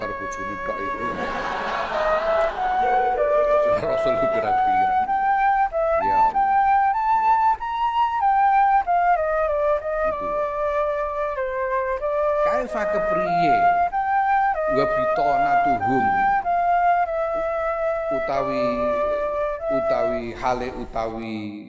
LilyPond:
\new Staff \with { instrumentName = "flute" } { \time 4/4 \tempo 4 = 95 cis''2. dis''8 e''8 | fis''4 d''4 e''4 fis''4 | g''4 e''8 a''8 g''4 a''4 | ais''4 g''4 f''8 dis''8 d''8 dis''8 |
d''2 c''4 d''4 | dis''4 f''4 g''4 dis''4 | f''4 g''4 f''4 e''4~ | e''4 d''2 e''4 | }